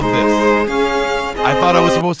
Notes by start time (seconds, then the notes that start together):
0.00 G#3 D#4 G#4 C5
0.67 C#4 F5
1.35 C4 G#4 C5 D#5
1.70 G4